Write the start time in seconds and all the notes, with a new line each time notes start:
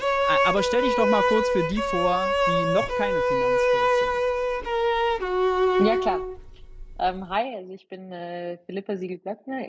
0.00 C#5
0.56 B4
1.75 C#5
2.89 B4
4.64 A#4
5.20 F#4